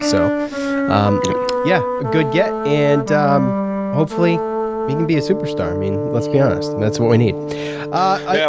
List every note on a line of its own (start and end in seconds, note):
0.00 0.49 D4
0.50 1.01 C#4
1.03 2.02 B3
2.02 3.04 A3
3.05 4.07 G3
4.09 5.08 A3
5.08 8.39 D3